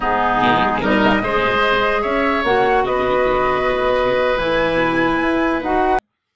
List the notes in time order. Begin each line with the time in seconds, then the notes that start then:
0.00 G#2 B3 D#4 G#4
0.42 G#3
0.80 G3 D#4 A#4 D#5
1.23 G#3 G#4 C5
2.01 C#4 C#5 E5
2.43 A#3 F#4 F#5
2.85 B3 B4 D#5
4.37 E3 E4 G#5
5.21 E4
5.62 D#4 F#4 F#5